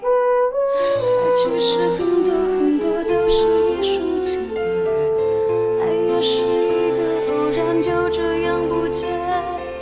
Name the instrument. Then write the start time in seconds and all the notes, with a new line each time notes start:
horn
0.02 B4
0.51 C#5
1.00 B4
1.49 A#4
1.99 F#4
2.75 G#4
3.02 A4
3.77 G4
4.00 F#4
4.47 A4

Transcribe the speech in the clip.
爱其实很多很多都是一瞬间，爱也是一个偶然，就这样不见。